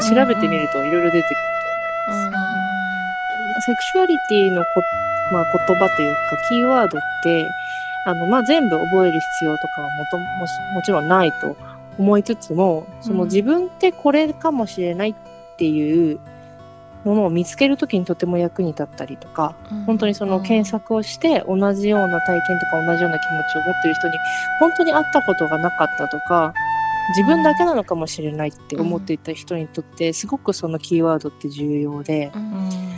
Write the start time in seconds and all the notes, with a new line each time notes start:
0.00 E5
2.31 F#5
4.59 E5
6.94 F#5
11.52 E5
21.94 F#5
26.54 A5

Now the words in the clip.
調べてみるといろいろ出てくると思います。セクシュアリティのこ、まあ、言葉というかキーワードってあの、まあ、全部覚える必要とかはもとももちろんないと思いつつも、その自分ってこれかもしれないっていうものを見つけるときにとても役に立ったりとか、うん、本当にその検索をして同じような体験とか同じような気持ちを持ってる人に本当に会ったことがなかったとか、自分だけなのかもしれないって思っていた人にとってすごくそのキーワードって重要で、うん、